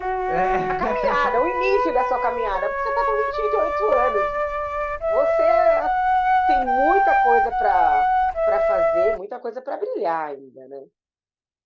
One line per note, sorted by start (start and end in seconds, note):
0.00 0.80 F#4
0.85 2.52 B4
2.52 3.32 C#5
3.32 4.99 D5
5.00 5.81 E5
5.81 6.64 F#5
6.65 7.48 G5
7.48 8.32 F#5
8.33 9.17 E5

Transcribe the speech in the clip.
é. a caminhada, o início da sua caminhada, porque você está com 28 anos. Você tem muita coisa para fazer, muita coisa para brilhar ainda, né?